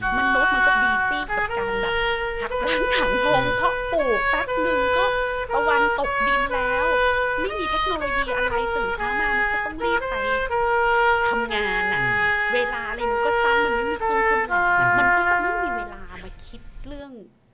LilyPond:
\new Staff \with { instrumentName = "oboe" } { \time 4/4 \tempo 4 = 120 fis'2~ fis'8 gis'8 ais'4~ | ais'4 b'2. | cis''4 b'2 ais'4 | cis''4 b'2 dis''4 |
cis''8 b'8 ais'4 gis'4. ais'8 | c''4 ais'2 gis'4~ | gis'2 ais'2 | a'4 f'2. | }